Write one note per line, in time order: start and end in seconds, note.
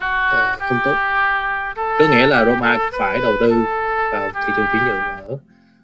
0.00 0.57 F#4
0.59 1.75 G4
1.76 2.32 A4
2.32 2.62 G4
2.62 2.91 A4
2.92 3.49 B4
3.49 4.33 A4
4.33 5.21 G4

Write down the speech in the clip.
uh, không tốt. Có nghĩa là Roma phải đầu tư vào thị trường chuyển nhượng ở